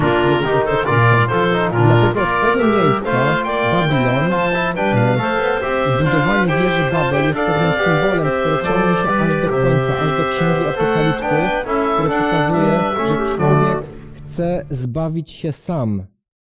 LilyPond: <<
  \new Staff \with { instrumentName = "oboe" } { \time 4/4 \tempo 4 = 139 ais'4. c''8 d''4 c''4 | ais'4 d''4 e''4 f''4 | g''2 a''4 g''8 f''8~ | f''4 e''4 f''4 g''4 |
a''8 g''8 f''2 e''4 | d''2 e''2~ | e''4 fis''4 g''4 e''4 | fis''4 e''2 d''4 | }
  \new Staff \with { instrumentName = "clarinet" } { \time 4/4 f'4 g'8 a'8 ais'4 a'4 | f'4 ais'2 c''4 | d''4 c''2 b'4 | c''2~ c''8 b'8 c''4~ |
c''4 d''2 c''4~ | c''4 b'4 c''2~ | c''2 b'4 a'4~ | a'4 b'4 a'8 g'8 fis'4 | }
  \new Staff \with { instrumentName = "trombone" } { \time 4/4 d'4 dis'4 f'4. dis'8 | d'4 f'4 g'4 f'4~ | f'4 e'4 f'8 e'8 d'4 | a'4 g'4 f'4 g'4 |
f'8 g'8 a'4 g'2 | a'4 g'2.~ | g'4 a'4 d'4 e'4 | d'2 cis'4 a4 | }
  \new Staff \with { instrumentName = "double bass" } { \time 4/4 ais4 dis4 ais,4 f4 | ais,4 ais4 a8 g8 a4 | ais4 c'4 f4 g4 | a8 b8 c'4 d'4 e'4 |
f'8 e'8 d'8 c'8 b4 c'4 | f4 g4 c4 c'4 | b4 a4 b4 cis'4 | d'4 g4 a4 d4 | }
>>